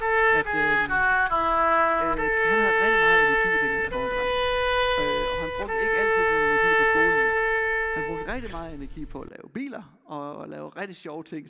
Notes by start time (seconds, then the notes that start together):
0.00 A4
0.45 G#4
0.89 F#4
1.29 E4
2.17 A4
3.91 B4
5.67 A4